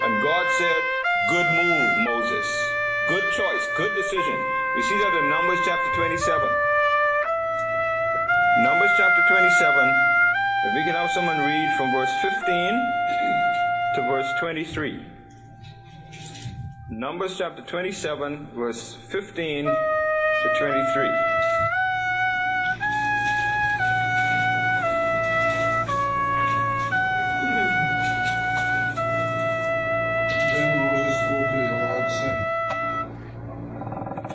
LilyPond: \new Staff \with { instrumentName = "trumpet" } { \time 4/4 \tempo 4 = 58 c''4 f''4 d''2 | c''2 d''4 e''4 | f''2 g''2 | f''2 g''2~ |
g''2. dis''4 | e''4 fis''4 gis''4 fis''4 | e''4 cis''4 fis''2 | e''1 | }